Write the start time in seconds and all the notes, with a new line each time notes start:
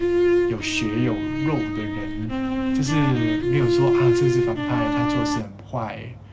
0.00 F4
0.59 D#4
2.28 C4
2.86 D4
3.15 D#4
3.41 F4
4.56 D4